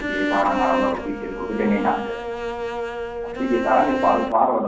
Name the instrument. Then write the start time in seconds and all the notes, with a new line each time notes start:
cello
0.00 D4
0.46 C4
0.97 A#3
3.35 C4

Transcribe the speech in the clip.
kiai sarang ngaram kepiting, kepiting enak aja. Tapi kiai sarang itu separuh-separuh,